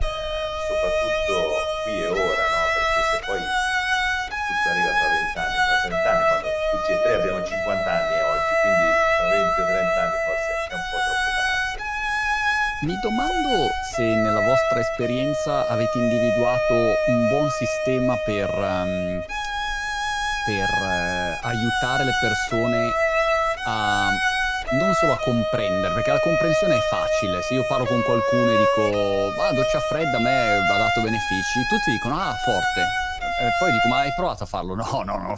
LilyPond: \new Staff \with { instrumentName = "violin" } { \time 4/4 \tempo 4 = 56 dis''2 e''4 fis''4 | gis''4 fis''8 e''8 dis''4 e''4~ | e''2 fis''4 gis''4 | fis''4 e''4 dis''2~ |
dis''2 gis''2 | fis''4 e''4 fis''4 e''8 dis''8~ | dis''2 cis''4 dis''4 | f''4 gis''4 fis''4 f''4 | }